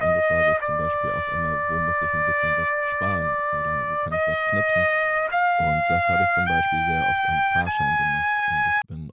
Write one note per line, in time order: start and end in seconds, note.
0.00 0.59 D#5
0.61 4.11 D5
4.11 5.28 D#5
5.31 6.46 F5
6.46 7.64 G5
7.65 8.82 G#5